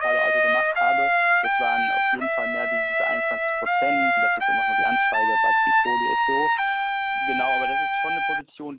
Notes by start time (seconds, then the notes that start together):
0.00 D#5
0.75 F5
1.44 G5
2.20 E5
3.65 F5
4.40 G5
5.13 A5
5.85 A#5
6.57 G5